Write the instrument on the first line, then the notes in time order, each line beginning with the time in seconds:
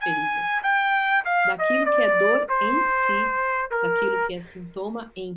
trumpet
0.00 G#5
0.62 G5
1.24 F5
1.58 D#5
1.85 D5
2.49 C5
3.71 A#4